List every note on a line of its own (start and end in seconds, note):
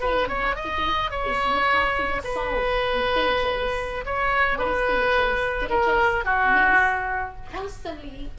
0.00 0.28 B4
0.28 0.55 C#5
0.55 1.10 D#5
1.10 2.21 C#5
2.24 4.04 B4
4.05 4.58 C#5
4.58 5.69 B4
5.69 6.24 A#4
6.24 7.36 F#4